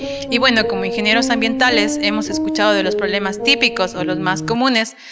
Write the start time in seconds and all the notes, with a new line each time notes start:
0.00 C#4
0.28 C4
0.58 A#3
1.11 C4
1.69 D4
2.29 D#4
2.83 G#3
3.39 A#3
3.95 D#3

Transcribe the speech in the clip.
Y bueno, como ingenieros ambientales hemos escuchado de los problemas típicos o los más comunes